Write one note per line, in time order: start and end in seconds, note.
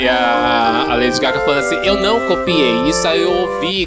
0.00 0.30 C4
0.00 0.32 D#4
0.00 0.62 C5
0.00 0.62 G#5
0.30 0.61 D4
0.30 0.63 F4
0.62 1.26 D#4
0.62 1.24 G4
0.62 0.93 A#4
0.62 1.23 G5
0.94 1.56 C5
1.23 1.58 A3
1.23 1.53 A4
1.23 1.85 F5
1.53 1.85 B3
1.53 2.46 G4
1.53 2.16 D5
1.85 2.47 C4
1.85 2.45 E5
2.16 3.09 C5
2.45 3.09 F3
2.45 3.10 A4
2.45 3.69 D5
3.09 3.70 G3
3.09 3.41 G4
3.09 3.72 B4
3.42 3.72 F4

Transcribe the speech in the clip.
e a- a Lady Gaga falando assim: Eu não copiei, isso aí eu ouvi